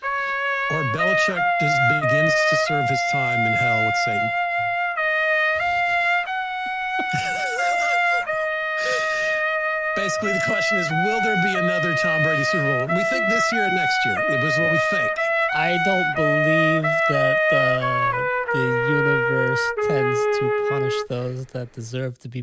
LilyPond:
\new Staff \with { instrumentName = "trumpet" } { \time 4/4 \tempo 4 = 91 cis''4. dis''8 f''4 dis''4 | f''2.~ f''8 dis''8~ | dis''8 f''4 fis''2 f''8~ | f''8 dis''2. e''8~ |
e''8 fis''4 dis''2 e''8~ | e''8 fis''4 dis''4. e''8 fis''8~ | fis''8 dis''4 e''8 dis''4 cis''8 b'8 | ais'2 gis'2 | }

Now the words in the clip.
or Belichick does, begins to serve his time in hell with Satan. Basically, the question is: Will there be another Tom Brady Super Bowl? We think this year or next year. It was what we think. I don't believe that the the universe tends to punish those that deserve to be